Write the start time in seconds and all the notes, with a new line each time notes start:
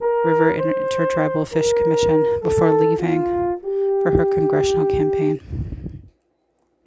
0.00 A#4
0.58 C5
1.51 A#4
2.41 A4
2.98 F4
3.62 G4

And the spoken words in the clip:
River Intertribal Fish Commission before leaving for her congressional campaign.